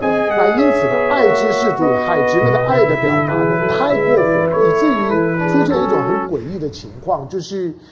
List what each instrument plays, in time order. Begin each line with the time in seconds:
0.00 tuba C4, trombone G#4, horn D#5, trumpet G#5
0.27 tuba G#3, trumpet F#5
0.57 tuba C#4, horn C#5, trumpet E5
0.90 tuba B3
1.16 tuba A#3, trombone F#4
1.78 tuba B3, horn B4, trumpet D#5
2.41 tuba B2
2.68 tuba C#3, trombone E4, trumpet E5
3.01 tuba D3, horn A4
3.27 tuba E3, horn G#4, trumpet B4
3.58 tuba F#3, horn A4
3.89 tuba G#3, horn B4, trumpet E5
4.17 tuba E3, trumpet D5
4.51 tuba A3, trumpet C#5
4.77 horn A4
5.09 tuba E3, trumpet B4
5.38 trombone D4, horn G#4
5.70 tuba F#3, trombone C#4, horn F#4, trumpet A4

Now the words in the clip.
那因此呢，爱之是足以害之。那个爱的表达呢，太过火了，以至于出现一种很诡异的情况，就是